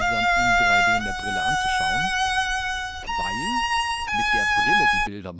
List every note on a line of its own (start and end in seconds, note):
0.00 1.00 F5
1.00 3.03 F#5
3.06 4.07 A#5
4.07 5.07 G#5